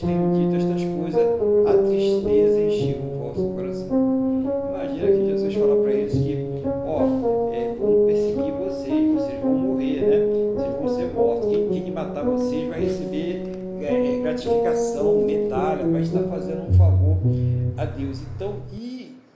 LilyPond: \new Staff \with { instrumentName = "tuba" } { \time 4/4 \tempo 4 = 108 f2 ais8 gis8 g4 | gis4 cis4 fis4 c'4 | cis'4 g4 gis4 cis4 | cis'8 c'8 ais4 gis4 cis'4 |
dis'8 cis'8 c'4 gis4 cis'8 b8 | ais8 gis8 fis4 b4 fis4~ | fis4 b4 ais4 gis4 | fis8 e8 fis4 fis,4 b,4 | }